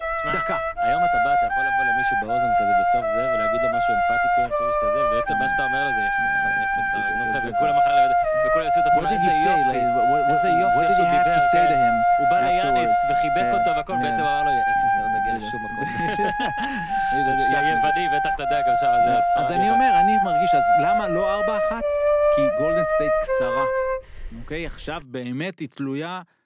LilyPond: \new Staff \with { instrumentName = "flute" } { \time 4/4 \tempo 4 = 80 e''4 f''4 g''4 f''4 | e''4 f''4 d''4 g''4~ | g''2 f''4 dis''8 f''8 | g''4 f''2.~ |
f''2~ f''8 g''4.~ | g''8 gis''2 g''4.~ | g''8 f''4. g''4 f''4 | dis''4 d''4 dis''4 c''4 | }